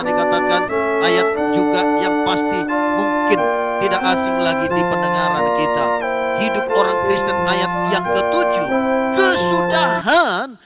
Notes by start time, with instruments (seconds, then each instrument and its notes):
0.00 tuba B3, trombone D4, horn F#4, trumpet D5
0.68 tuba A3, trombone C#4, horn A4, trumpet E5
1.32 trombone D4, tuba D4, trumpet F#5
2.67 trombone F4, horn D5, trumpet A5
3.37 tuba A#3, trumpet G5
4.00 tuba C4, trombone E4, horn C5
4.69 tuba F3, trombone F4, trumpet A5
5.36 tuba A#3, horn D5, trumpet A#5
6.00 trombone E4, horn C5, trumpet G5
6.68 tuba A3, trombone F4, trumpet A5
7.01 tuba G3
7.37 tuba F3
7.72 horn D5
7.85 horn E5
8.03 tuba A#3, horn D5, trumpet G5
8.67 tuba C4, trombone E4, horn C5
9.34 tuba F3, trombone F4, trumpet A5
9.71 trombone E4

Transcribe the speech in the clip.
dikatakan ayat juga yang pasti mungkin tidak asing lagi di pendengaran kita. Hidup orang Kristen ayat yang ketujuh. Kesudahan